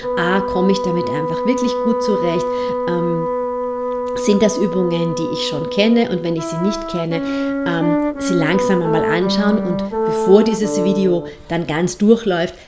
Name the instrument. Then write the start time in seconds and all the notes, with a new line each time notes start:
bassoon
0.00 B3
6.35 E4
7.09 C#4
7.79 D4
8.13 C#4
8.49 B3
8.81 A3
9.20 G3
9.90 A3
10.59 D3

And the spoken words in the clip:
A, komme ich damit einfach wirklich gut zurecht. Ähm, sind das Übungen, die ich schon kenne und wenn ich sie nicht kenne, ähm, sie langsam einmal anschauen und bevor dieses Video dann ganz durchläuft,